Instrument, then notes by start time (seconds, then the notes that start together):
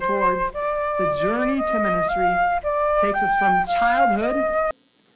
flute
0.00 C5
0.53 D5
1.57 D#5
2.08 F5
2.63 D5
3.13 G5
3.66 F5
4.20 D#5